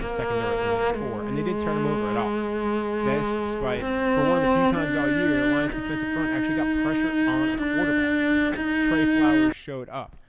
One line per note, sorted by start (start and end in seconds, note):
0.00 0.94 A#3
0.94 3.80 G#3
3.80 4.74 C4
4.74 5.69 D4
5.71 7.58 D#4
7.58 8.53 D4
8.55 9.51 D#4